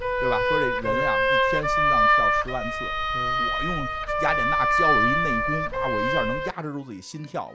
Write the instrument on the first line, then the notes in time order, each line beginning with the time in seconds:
oboe
0.00 B4
0.83 C5
1.62 D5
2.47 D#5
4.07 D5
5.72 C5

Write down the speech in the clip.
对吧？说这人啊，一天心脏跳十万次。我用雅典娜教了我一内功啊，我一下能压制住自己心跳。